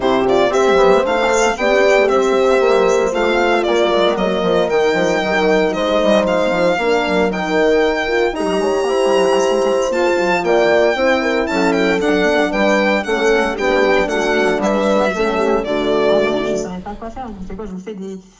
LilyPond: <<
  \new Staff \with { instrumentName = "violin" } { \time 4/4 \tempo 4 = 115 c''8 d''8 e''4 f''4 g''4 | e''2 f''4 d''4 | dis''4 g''2 dis''4 | f''2 g''2 |
ais''2. a''4 | g''2 a''8 g''8 fis''4 | g''4 fis''4 g''4 fis''4 | e''2 d''2 | }
  \new Staff \with { instrumentName = "horn" } { \time 4/4 g'4 c''2 d''4 | c''2. ais'4~ | ais'2. c''4~ | c''4 ais'2. |
dis''8 cis''8 c''2. | d''4 c''8 ais'8 a'2 | b'4 a'4 g'4 fis'4 | b'4 a'8 g'8 fis'2 | }
  \new Staff \with { instrumentName = "horn" } { \time 4/4 e'8 f'8 g'4 a'4 g'4~ | g'2 f'2 | ais4 dis'2.~ | dis'4 d'4 dis'4. f'8 |
g'2. f'4~ | f'4 e'2 d'4~ | d'4 cis'4 d'2~ | d'4 cis'4 a2 | }
  \new Staff \with { instrumentName = "bassoon" } { \time 4/4 c4 c'8 b8 a4 b4 | c'4 ais4 a4 ais8 gis8 | fis8 f8 dis8 f8 dis4 gis8 g8 | gis8 f8 ais4 dis2 |
dis'4 e'2 f'4 | ais4 c'4 cis'4 d'4 | g4 a4 b4 a4 | g4 a4 d2 | }
>>